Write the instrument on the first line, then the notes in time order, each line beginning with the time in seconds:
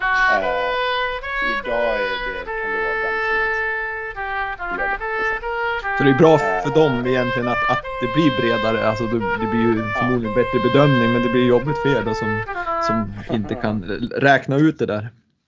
oboe
0.00 F#4
0.41 B4
1.22 C#5
1.63 B4
2.45 A4
4.15 G4
4.58 F4
4.77 G4
4.99 A4
5.41 A#4
5.82 G4
6.22 A4
6.62 A#4
7.03 C5
7.41 D5
7.83 C5
9.19 A#4
9.38 A4
9.76 D5
10.23 C5
11.65 A#4
12.05 A4
12.46 G4
12.54 F4
12.64 E4